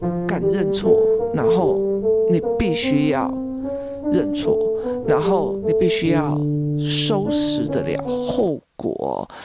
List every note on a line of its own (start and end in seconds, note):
0.01 0.41 F3
0.41 0.81 G3
0.83 1.19 A3
1.19 1.39 A#3
1.39 1.59 A3
1.61 2.01 G3
2.01 2.42 A3
2.43 2.82 A#3
2.82 3.63 C4
3.63 4.03 C#4
4.03 4.43 D4
4.43 4.83 A3
4.83 5.03 B3
5.04 5.22 A3
5.22 5.62 G3
5.62 6.03 A3
6.04 7.24 D3
7.25 7.65 D4
7.67 8.05 C#4
8.05 8.45 B3